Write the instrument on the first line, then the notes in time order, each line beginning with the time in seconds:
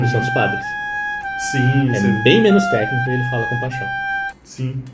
clarinet
0.00 G5
0.61 G#5
1.22 G5
1.86 G#5
2.48 F5
2.79 G5
3.06 G#5
3.70 G5